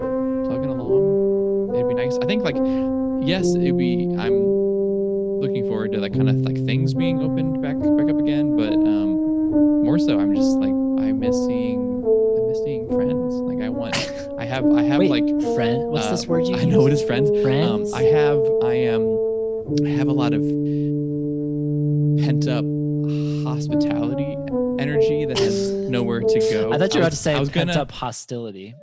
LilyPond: \new Staff \with { instrumentName = "tuba" } { \time 4/4 \tempo 4 = 71 c'4 g4 b4 c'4 | f4 g2~ g16 c8.~ | c16 c'4 d'4 dis'4 d'8.~ | d'16 c'4 b4 a4 b8.~ |
b16 cis'4 d'4 ais4 b8 a16~ | a16 gis4 a2 d8.~ | d1 | d'8 cis'8 b8 a8 g4 a4 | }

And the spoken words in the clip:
plugging along. It'd be nice. I think like yes, it'd be. I'm looking forward to like kind of like things being opened back back up again, but um more so, I'm just like I miss seeing I miss seeing friends. Like I want I have I have Wait, like friend what's this uh, word you I know use? it is friends. friends Um, I have I am I have a lot of pent up hospitality energy that has nowhere to go. I thought you were about to say I was pent gonna, up hostility.